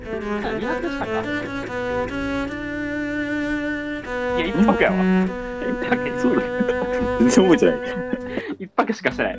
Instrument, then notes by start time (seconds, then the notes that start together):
cello
0.05 A3
0.21 G#3
0.44 A3
0.62 B3
0.84 C#4
1.04 A3
1.24 D4
1.46 C#4
1.67 B3
2.09 C#4
2.48 D4
4.05 B3
4.45 A#3
4.88 F#3
5.27 B3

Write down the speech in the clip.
さあ、2泊したか。いや、1泊やわ。一泊一そう泊だ全然覚えてない。一泊しかしてない。